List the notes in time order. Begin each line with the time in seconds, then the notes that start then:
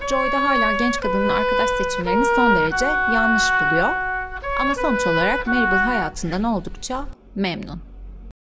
0.00 C#5
1.01 B4
2.05 A#4
2.70 F#4
4.42 C#5
4.76 B4
5.45 F#4